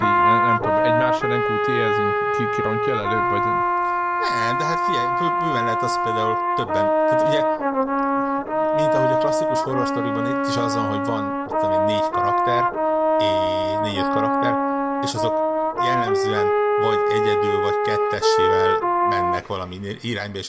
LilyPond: \new Staff \with { instrumentName = "trombone" } { \time 4/4 \tempo 4 = 99 f'4 dis'4 gis'2~ | gis'4 f'2.~ | f'2. dis'4~ | dis'8 cis'16 c'16 cis'4 dis'2 |
cis'2. dis'4 | f'4 dis'2 cis'4~ | cis'4 dis'4 f'8 g'8 gis'4~ | gis'2 a'4 f'4 | }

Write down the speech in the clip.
így, nem, nem tudom, egymás ellen QT-ezünk, ki kirontja el előbb, vagy... Nem, de hát figyelj, bőven lehet az például többen, tehát ugye mint ahogy a klasszikus horror sztoriban itt is az van, hogy van, mit tudom én, négy karakter, négy-öt karakter, és azok jellemzően vagy egyedül, vagy kettessével mennek valami irányba, és